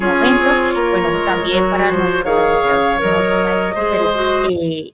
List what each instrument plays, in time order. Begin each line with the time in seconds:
0.00 bassoon C#4, clarinet F4, oboe G#4, flute C#5
0.39 bassoon C4
0.74 bassoon A#3, oboe A#4
1.12 bassoon G#3
1.48 bassoon F#3, clarinet F#4
1.88 bassoon F3, oboe C5
2.24 bassoon D#3, clarinet G#4, oboe C#5, flute F5
2.62 bassoon C#3
2.98 bassoon F#3, clarinet A#4, flute D#5
3.75 bassoon G#3, clarinet G#4, oboe C5
4.14 clarinet F#4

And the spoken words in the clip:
momento, bueno, también para nuestros asociados que no son maestros, pero eh,